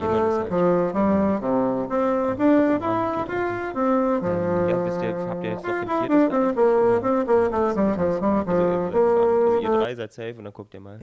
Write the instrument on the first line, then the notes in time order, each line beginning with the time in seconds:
bassoon
0.00 A3
0.49 F3
0.93 G3
1.40 C3
1.89 C4
2.38 D4
2.80 E4
3.27 F4
3.74 C4
4.20 F3
5.62 F4
5.86 E4
6.07 D4
6.30 C4
6.55 A#3
7.01 C4
7.26 A#3
7.51 A3
7.75 G3
7.97 F3
8.20 G3
8.45 F3
8.92 A#3
9.62 A3